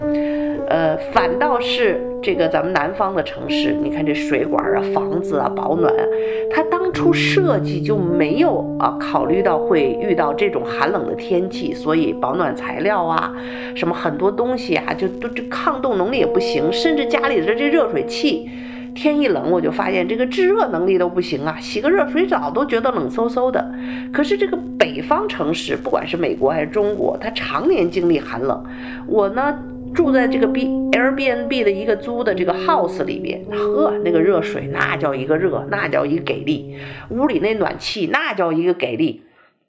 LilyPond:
\new Staff \with { instrumentName = "tuba" } { \time 4/4 \tempo 4 = 52 d'8 cis'8 b4 cis'4 d'4 | g4 a4 d4 d'4 | ais2 b2~ | b2 ais2 |
b1~ | b1~ | b2 c'4 cis'4 | fis4 gis4 cis2 | }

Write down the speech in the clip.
呃，反倒是这个咱们南方的城市，你看这水管啊、房子啊、保暖，它当初设计就没有啊考虑到会遇到这种寒冷的天气，所以保暖材料啊，什么很多东西啊，就都这抗冻能力也不行，甚至家里的这热水器，天一冷我就发现这个制热能力都不行啊，洗个热水澡都觉得冷飕飕的。可是这个北方城市，不管是美国还是中国，它常年经历寒冷，我呢。住在这个 B Airbnb 的一个租的这个 house 里边，呵，那个热水那叫一个热，那叫一个给力，屋里那暖气那叫一个给力。